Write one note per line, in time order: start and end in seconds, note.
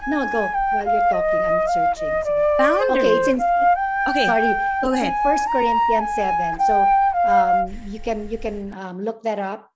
0.00 0.54 G#5
0.54 0.82 G5
0.85 1.12 F5
1.12 1.66 D#5
1.66 1.94 F5
1.95 2.24 D#5
2.24 2.79 D5
2.79 3.35 C5
3.38 3.75 F5
3.75 4.87 G5
4.90 5.46 G#5
5.46 5.99 A#5
5.99 6.55 G#5
6.58 7.12 G5
7.12 7.68 F5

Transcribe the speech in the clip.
No, go. While you're talking, I'm searching. Sige. boundaries. Okay, it's in okay. sorry, go it's ahead. First Corinthians 7. So um, you can you can um, look that up.